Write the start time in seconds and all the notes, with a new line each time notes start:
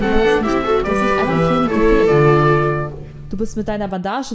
0.00 A3 C4 A4 F#5
0.22 B3 D4
0.42 C4 E4 G4 E5
0.63 F#4 A4
0.83 G3 G4 B4 D5
1.26 E3 E5
1.66 A3 E4 A4 C#5
2.06 D3 F4 D5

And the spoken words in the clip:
du warst nicht, du hast nicht einmal im Training gefehlt. Du bist mit deiner Bandage